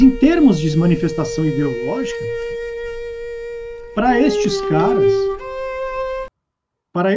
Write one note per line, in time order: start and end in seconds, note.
0.00 4.01 A#4
4.05 4.48 G#4
4.48 5.38 G4
5.38 6.28 C5